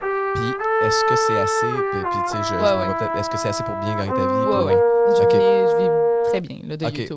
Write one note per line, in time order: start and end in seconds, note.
0.01 0.59 G4
0.59 1.75 A4
1.75 2.04 G4
2.04 2.31 F4
2.31 4.06 E4
4.08 4.66 C4
4.66 6.40 A#3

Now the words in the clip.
Puis, est-ce que c'est assez, puis, puis, tu sais, je, Ouais, ouais. peut-être, est-ce que c'est assez pour bien gagner ta vie? Ouais, pour, ouais. euh, Je, vis, je vis très bien là, de Ok, YouTube.